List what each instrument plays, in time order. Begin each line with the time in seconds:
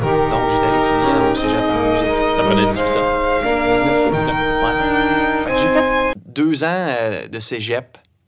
0.00 double bass D#3, viola D#4, saxophone G4, violin A#4
0.68 double bass D#4
1.01 double bass C#4
1.36 double bass C4, saxophone G#4, violin D#5
1.71 double bass A#3
2.05 double bass G#3, saxophone A#4
2.40 double bass G3
2.74 double bass G#3, saxophone C5, violin F5
3.42 double bass A#3, viola D4, saxophone A#4
4.12 double bass D#3, viola D#4, violin G5
4.79 double bass D4
5.46 double bass C4, saxophone C5, violin G#5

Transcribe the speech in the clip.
Donc, j'étais allé étudier en- au cégep en musique. Ça prenait 18 ans? 19. 19, OK. Ouais. Fait que j'ai fait deux ans euh, de cégep.